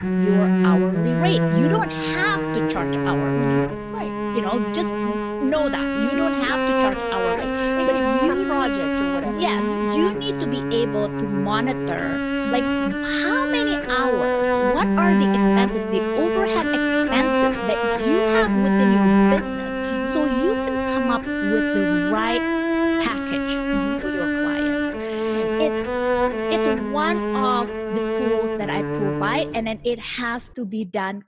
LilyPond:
\new Staff \with { instrumentName = "cello" } { \time 4/4 \tempo 4 = 65 fis4 e4 dis4 cis4 | gis2 cis'4 c'8 ais8 | c'4 cis'4 gis4 cis4~ | cis4 cis'4 d'4 b4 |
g4 a4 d'8 c'8 ais8 a8 | g4 c'2 d'4 | e'4 cis'4 d'4 a4 | b8 a8 gis4 a4 d4 | }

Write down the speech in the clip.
your hourly rate. You mm-hmm. don't have to charge hourly. Mm-hmm. Right. You know, just know that you mm-hmm. don't have to charge hourly. Right. but you per project need, or whatever. Yes, mm-hmm. you need to be able to monitor mm-hmm. like how many hours, what are the expenses, the overhead mm-hmm. expenses that you have within your business mm-hmm. so you can come up with the right package mm-hmm. for your clients. Right. It's it's one of the tools that I provide, and then it has to be done